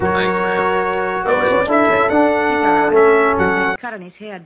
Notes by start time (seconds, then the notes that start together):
0.00 F#3 F#4 A#4 C#5
1.24 B3 B4 D5
1.50 C#4
1.66 D4 E4 A4 E5
1.88 C#4
2.09 D4 F#5
2.90 A3 C#4 E5
3.37 F#3 F#5